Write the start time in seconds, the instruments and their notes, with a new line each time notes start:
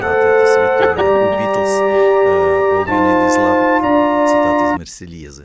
0.00 tuba A3, trombone A4, horn C5, trumpet F#5
0.96 tuba G3, trombone G4, horn D5, trumpet A#5
1.91 tuba G4
2.86 tuba D#4, trombone F4, horn C5, trumpet A5
3.81 tuba D4, horn D5, trumpet A#5